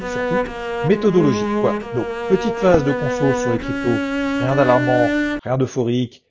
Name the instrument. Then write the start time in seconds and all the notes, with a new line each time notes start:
cello
0.00 B3
0.46 A#3
0.92 G#3
1.81 A#3
2.69 B3
3.62 C#4
4.49 D4